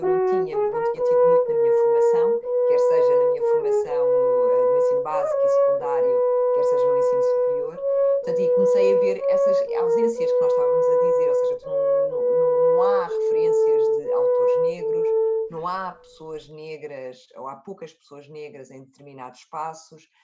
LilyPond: \new Staff \with { instrumentName = "horn" } { \time 4/4 \tempo 4 = 124 fis'4 gis'8 ais'8 b'4 ais'4~ | ais'4 b'2 ais'8 gis'8 | b'2~ b'8 cis''16 dis''16 cis''4 | b'1 |
cis''4 b'2 cis''4 | ais'4 b'2. | cis''4 b'2 a'4~ | a'4 b'4. a'4. | }